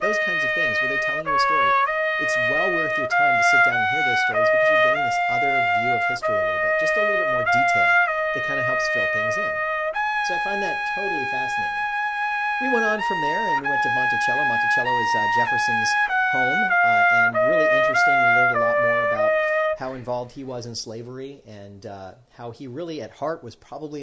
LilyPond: \new Staff \with { instrumentName = "trumpet" } { \time 4/4 \tempo 4 = 97 dis''2 cis''4 dis''4~ | dis''4 f''4 fis''4 dis''4 | f''2 dis''2 | f''4 dis''2. |
gis''1~ | gis''4 ais''4 gis''2 | ais''4 gis''4 fis''4 f''4 | dis''4 f''4 d''4 dis''4 | }